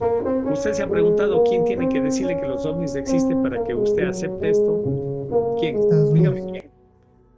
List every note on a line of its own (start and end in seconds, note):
0.00 0.22 A#3
0.25 0.44 C4
0.44 0.88 C#4
0.89 1.32 G#3
1.32 1.76 A#3
1.77 2.21 C4
2.21 3.06 C#4
3.06 3.50 C4
3.55 3.74 A#3
3.74 3.96 G#3
3.99 4.40 F#3
4.40 4.84 G#3
4.84 5.28 C#3
5.31 5.72 A#3
5.72 6.16 G#3
6.17 6.60 F#3